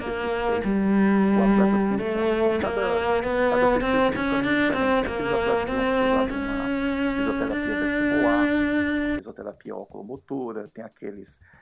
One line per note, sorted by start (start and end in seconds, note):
0.00 0.61 A#3
0.64 1.98 G3
1.98 2.59 A3
2.64 3.23 A#3
3.23 3.81 B3
3.81 4.11 C4
4.15 4.44 C#4
4.44 4.73 D4
4.73 5.03 C4
5.06 5.67 A#3
5.67 6.28 C4
6.29 7.51 C#4
7.51 9.19 D4